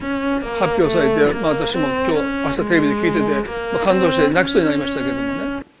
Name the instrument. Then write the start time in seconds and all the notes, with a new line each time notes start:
cello
0.01 C#4
0.41 A#3
0.82 A3
1.32 A#3
1.73 C4
2.14 C#4
2.59 G#3
3.46 A#3
3.88 C4
4.32 C#4